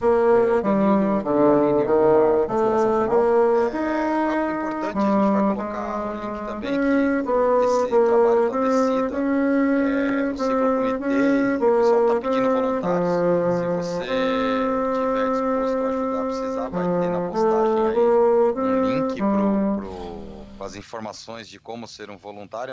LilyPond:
\new Staff \with { instrumentName = "bassoon" } { \time 4/4 \tempo 4 = 97 ais4 g4 d4 dis4 | a4 ais4 dis'2 | g4 gis4.~ gis16 cis'4 b16~ | b8. ais4 c'4 cis'4~ cis'16~ |
cis'8. c'4 cis'4 ais4 c'16~ | c'8. f2 c'4~ c'16~ | c'2. f4 | a4 ais4 c'4 g4 | }